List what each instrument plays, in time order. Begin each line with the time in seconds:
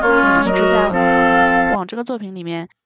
0.00 bassoon A#3, clarinet C#4, oboe F4, flute C#5
0.22 bassoon G#3
0.44 bassoon F#3, clarinet F#4, oboe A#4, flute D#5
0.89 bassoon F3, clarinet C4, oboe A4, flute F5